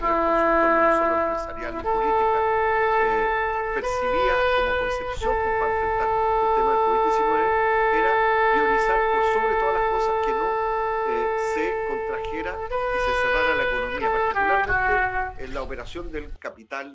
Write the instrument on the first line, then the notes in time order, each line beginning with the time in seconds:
oboe
0.00 E4
1.83 A4
3.82 B4
5.21 A4
12.70 B4
14.01 A4
14.34 G4
14.67 F#4